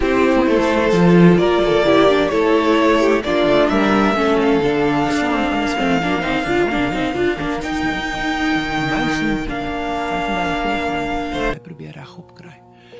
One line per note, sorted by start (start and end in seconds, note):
0.00 0.46 C4
0.00 0.92 E4
0.00 0.42 G4
0.00 1.37 C5
0.46 0.92 A3
0.46 1.38 A4
0.92 1.38 F3
0.92 1.85 F4
1.37 2.30 A#3
1.37 1.61 A#4
1.37 2.29 D5
1.64 1.86 A4
1.85 2.08 E4
1.85 2.31 G4
2.08 2.30 D4
2.29 3.23 A3
2.29 3.22 E4
2.29 3.00 A4
2.29 3.21 C#5
3.00 3.23 G4
3.23 3.46 A#3
3.23 4.15 D4
3.23 3.71 F4
3.23 3.68 D5
3.46 3.69 A3
3.68 4.14 G3
3.68 4.17 A#4
3.68 4.37 E5
4.14 4.60 A3
4.14 4.61 C#4
4.14 5.55 A4
4.41 7.62 F5
4.62 5.08 D3
4.62 5.77 D4
5.10 5.31 D4
5.31 5.52 C4
5.52 5.75 A#3
5.52 11.31 A#4
5.77 6.02 A3
5.77 6.00 C4
6.02 6.22 A#3
6.02 6.21 D4
6.21 6.43 C4
6.21 6.44 D#4
6.43 6.66 D4
6.43 6.70 F4
6.69 6.92 A#3
6.69 6.91 D4
6.91 7.15 C4
6.91 7.13 D#4
7.13 7.38 D4
7.13 7.36 F4
7.37 7.62 A#3
7.37 7.60 D4
7.60 9.44 D#4
7.60 8.55 D#4
7.60 9.46 G5
8.55 9.47 D#3
9.48 11.32 A#3
9.48 11.54 D4
9.48 11.54 F5
11.31 11.54 A3
11.31 11.54 C5